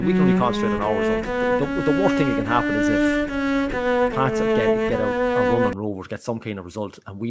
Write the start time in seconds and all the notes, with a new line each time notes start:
0.00 F#3
0.41 G#3
0.83 A3
1.25 B3
1.63 C#4
2.46 D4
3.28 C#4
3.72 B3
4.11 A3
4.92 B3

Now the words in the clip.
We can only concentrate on our result. The, the, the worst thing that can happen is if Pats get get a, a run on Rovers, get some kind of result, and we